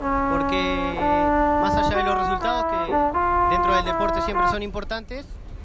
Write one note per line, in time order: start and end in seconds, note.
0.00 0.96 C#4
0.99 1.93 D4
1.93 2.40 F#4
2.40 2.88 E4
2.90 3.13 D4
3.13 3.84 F4
3.84 4.32 E4
4.33 4.55 F4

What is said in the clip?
porque más allá de los resultados que dentro del deporte siempre son importantes,